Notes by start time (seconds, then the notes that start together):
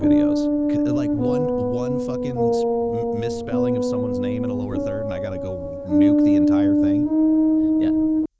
0.00 D4
1.18 B3
2.35 A#3
3.50 B3
4.73 C#4
5.88 D4
7.05 D#4